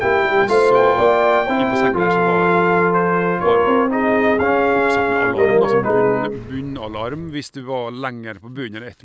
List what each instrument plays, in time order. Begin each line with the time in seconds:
0.00 tuba A#3, trombone E4, horn G4, trumpet G5
0.23 tuba G3
0.47 tuba A3, trombone F4, horn C5, trumpet F5
0.74 trumpet G5
0.96 tuba A#3, horn D5
1.45 tuba C4, trombone E4, horn C5
1.70 horn G4
1.93 tuba F3, trombone F4, horn A4, trumpet F5
2.93 trumpet C5
3.40 tuba A#3, horn A#4, trumpet C#5
3.65 tuba C4
3.89 trombone D#4, horn G#4, trumpet D#5
4.38 tuba C#4, trombone C#4, trumpet F5
5.34 tuba G3, trombone A#3, horn A#4, trumpet D#5
5.62 trumpet C#5
5.82 tuba G#3, trombone D#4, horn G#4, trumpet B4